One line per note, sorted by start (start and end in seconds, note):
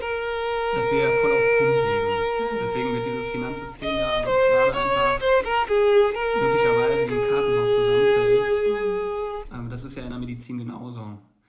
0.00 3.75 A#4
3.81 4.25 D#5
4.25 4.72 C5
4.73 5.19 C#5
5.20 5.43 C5
5.44 5.67 A#4
5.68 6.14 G#4
6.14 7.08 A#4
7.08 9.43 G#4